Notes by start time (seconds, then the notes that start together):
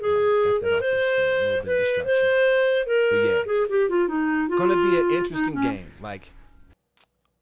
0.00 G#4
0.61 A#4
0.80 C5
1.65 B4
2.04 C5
2.86 A#4
3.46 G#4
3.69 G4
3.89 F4
4.07 D#4
4.48 F4
5.30 D#4
5.51 C#4